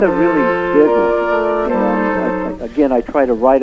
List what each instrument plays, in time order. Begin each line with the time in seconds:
0.00 bassoon F3, clarinet F4, oboe A4, flute C5
0.85 bassoon A#3, oboe A#4, flute D5
1.29 bassoon A3
1.68 bassoon G3, clarinet D#4, oboe A4, flute C5
2.14 bassoon F#3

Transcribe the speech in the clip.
a really big one. And I, I, again, I try to write